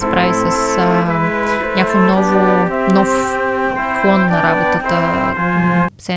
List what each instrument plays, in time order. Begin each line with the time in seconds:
0.00 cello A2, trombone C4, trumpet E4, flute A4
0.55 cello A3
1.04 cello G#3, trombone E4, flute B4, trumpet B4
1.61 cello A3, flute C5
1.88 trumpet A4
2.13 cello B3, trombone D4, trumpet G4, flute D5
2.67 cello C4, trombone C4, flute E5
2.93 flute C5
3.22 flute G5
3.75 trombone E4, trumpet C5
4.28 cello B3, trombone D4, trumpet D5
4.80 cello C4, trombone E4, trumpet C5
5.35 cello F3, trombone F4, flute G#5